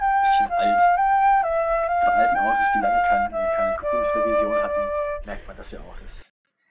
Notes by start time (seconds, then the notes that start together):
0.00 G5
0.49 F5
0.96 G5
1.43 E5
1.88 F5
2.34 G5
2.81 F5
3.32 E5
3.82 D5